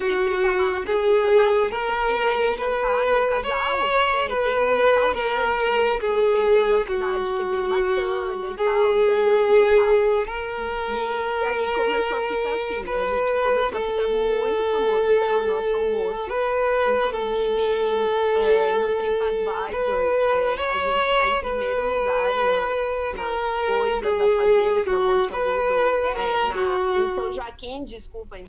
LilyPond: \new Staff \with { instrumentName = "violin" } { \time 4/4 \tempo 4 = 70 fis'4 gis'4 ais'4 b'4 | cis''4 b'4 ais'4 gis'4 | fis'2 gis'2 | ais'2. b'4 |
a'2. b'4 | a'2. b'4 | cis''4 b'2 ais'4 | gis'4 fis'8 b'4 ais'8 fis'4 | }